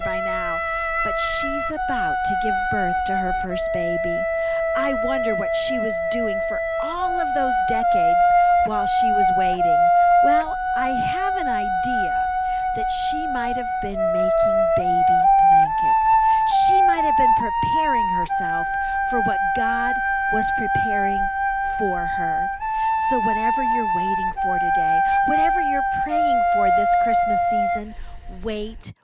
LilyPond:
\new Staff \with { instrumentName = "flute" } { \time 4/4 \tempo 4 = 69 e''2 fis''2 | e''1 | fis''4 f''4 fis''4 f''4 | fis''1 |
e''4 fis''8 g''8 a''4 g''8 a''8 | ais''4 g''2.~ | g''2 a''2 | g''2 f''2 | }